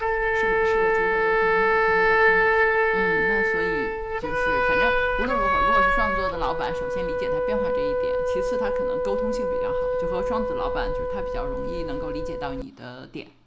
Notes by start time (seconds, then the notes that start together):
0.00 A4
4.22 B4
5.28 C#5
6.33 B4